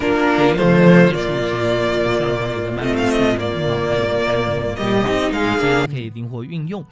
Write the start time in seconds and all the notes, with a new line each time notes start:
0.00 A#3 D4 F4 A#4
0.56 F3 A3 C5
1.08 A#2 A#3 D5
2.79 A3 C4 D#5
2.96 F5
3.10 D#5
3.36 A#3 D5
4.75 G3 G4 D#5
5.05 C4 D#4
5.31 G#3 G#4 F5
5.57 A#3 D4